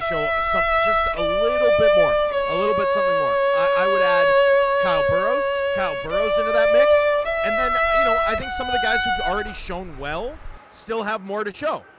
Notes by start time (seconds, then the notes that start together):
0.00 E5
1.16 D5
2.31 C#5
6.10 D5
7.25 E5
8.42 F#5